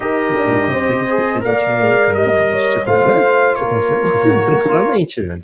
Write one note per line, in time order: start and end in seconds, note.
0.00 0.34 D#4
0.00 1.06 G4
0.00 0.72 A#4
0.00 1.43 D#5
0.36 0.71 D4
0.71 1.43 C4
0.71 1.43 C5
1.09 1.40 G#4
1.40 1.80 A#3
1.40 2.83 A#4
1.40 2.14 D5
1.40 2.14 F5
1.80 2.14 G#3
2.14 2.85 G3
2.14 2.85 D#5
2.14 2.50 D#5
2.52 2.85 C#5
2.85 3.58 A3
2.85 4.27 F4
2.85 3.56 C5
2.85 3.55 F5
3.55 4.98 A#3
3.55 4.98 A#4
3.55 4.97 C#5
4.27 4.63 F#4
4.67 4.98 F4